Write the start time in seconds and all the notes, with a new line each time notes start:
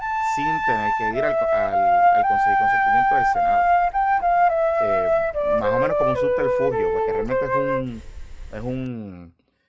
0.00 A5
1.12 E5
1.70 F5
2.22 G5
3.34 F5
3.93 G5
4.21 F5
4.49 E5
5.33 D5
5.62 C5
5.88 D5
6.15 B4
6.70 A4
7.29 C5